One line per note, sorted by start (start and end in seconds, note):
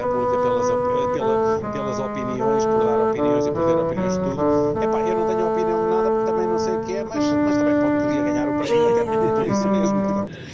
0.00 1.18 B3
1.19 1.58 A3
1.61 2.37 G#3
2.37 3.15 A3
3.15 3.53 D3
3.53 3.93 E3
3.95 4.34 F#3
4.35 4.74 D3
4.74 7.11 A3
7.13 8.68 D4
8.68 9.05 A#3
9.05 9.44 A3
9.47 10.26 G3